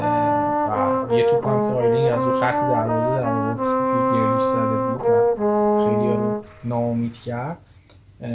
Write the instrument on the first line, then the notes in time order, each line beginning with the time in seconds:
trombone
0.00 D4
0.74 C4
1.06 A#3
1.44 G#3
1.76 A#3
2.14 C4
2.49 D4
2.86 D#4
3.21 C#4
3.56 C4
5.01 A#3
5.36 G#3